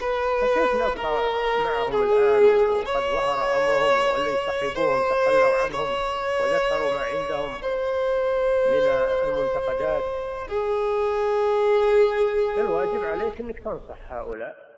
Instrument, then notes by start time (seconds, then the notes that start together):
violin
0.00 B4
0.96 A#4
1.90 G#4
2.85 C#5
4.74 C5
5.72 C#5
7.61 C5
10.47 G#4